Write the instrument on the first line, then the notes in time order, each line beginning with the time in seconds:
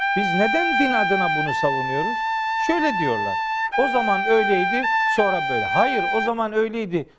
trumpet
0.00 G5
1.47 A5
3.72 G5
4.82 A5
5.17 G5